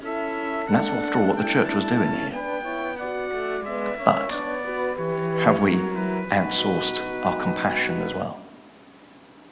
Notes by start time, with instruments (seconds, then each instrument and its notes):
0.00 cello C#4, horn E4, saxophone A4, trumpet E5
0.66 horn D4, cello D4, trumpet F#5
1.33 horn E4, trumpet G5
1.65 trumpet A5
2.00 cello C#4
2.31 cello B3, horn D4, saxophone B4, trumpet G5
2.61 horn E4, saxophone C#5
2.97 horn F#4, saxophone D5, trumpet F#5
3.32 cello A3
3.61 cello G#3, horn B3, trumpet E5
3.95 cello A#3, horn C#4, saxophone C#5
4.28 cello B3, horn D4, trumpet D5
4.62 horn F#4, saxophone B4
4.95 cello E3, horn G4, trumpet C#5
5.59 cello F#3, horn F#4, saxophone A#4
5.92 horn E4, trumpet B4
6.25 cello B2, horn D#4, saxophone F#4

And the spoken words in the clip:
And that's, after all, what the church was doing here. But have we outsourced our compassion as well?